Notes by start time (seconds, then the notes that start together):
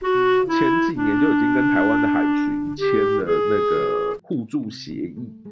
0.01 F#4
0.45 E4
0.95 D4
2.78 G4
3.23 G#4